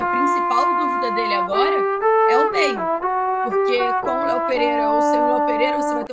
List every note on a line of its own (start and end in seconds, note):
0.00 1.51 F4
1.53 2.01 G4
2.01 2.51 A4
2.52 2.77 G4
2.77 3.01 E4
3.01 3.50 F#4
3.50 3.76 G4
3.78 4.03 F#4
4.05 4.54 E4
4.54 6.06 D4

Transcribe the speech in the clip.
a principal dúvida dele agora é o meio. Porque com o Léo Pereira ou sem o Léo Pereira, você vai ter